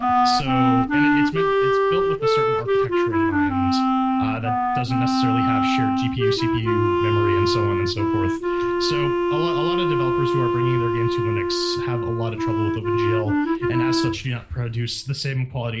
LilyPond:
\new Staff \with { instrumentName = "clarinet" } { \time 4/4 \tempo 4 = 136 b4 c'4 d'4 g'4~ | g'4 a'4 g'8 f'8 e'8 d'8 | c'2 b4 c'4~ | c'2 g'8 e'8 f'4~ |
f'2 e'4 f'4~ | f'1~ | f'1 | e'4 f'4 d'8 e'16 f'16 e'4 | }